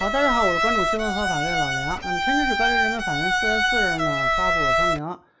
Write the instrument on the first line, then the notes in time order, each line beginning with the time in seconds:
violin
0.00 E5
0.98 F#5
2.01 G5
2.99 F#5
3.98 E5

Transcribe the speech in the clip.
好，大家好，我是关注新闻和法律的老梁。那么，天津市高级人民法院四月四日呢发布声明，